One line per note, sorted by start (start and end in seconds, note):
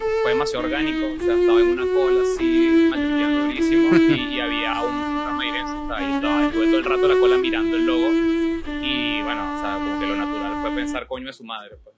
0.00 0.55 A4
0.58 1.17 D#4
1.20 1.76 F4
1.76 2.36 F#4
2.39 2.94 E4
2.94 3.53 D4
3.58 4.16 E4
4.16 5.95 D4
5.96 6.21 C#4
6.21 6.51 D4
6.52 6.82 E4
6.84 7.43 F#4
7.43 8.61 E4
8.66 10.98 D4